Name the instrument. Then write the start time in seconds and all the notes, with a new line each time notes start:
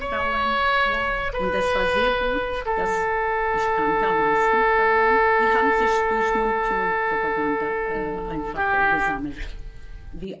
oboe
0.00 C#5
1.32 B4
2.65 A4
8.55 G4